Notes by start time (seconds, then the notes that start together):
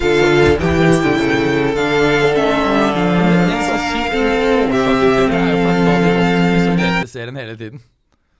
0.00 D3 F4 A4 F5
0.57 E3 E4 G4 G5
1.03 D3
1.16 C#3 A4
1.75 D3 D4 F5
2.33 A3 C#4 E5
2.64 G3
2.94 F3 D4 F5
3.51 A#3 A#4
4.11 C4 A4
4.69 C3 G4 E5
5.30 F3 A4 F5
6.77 A#4 G5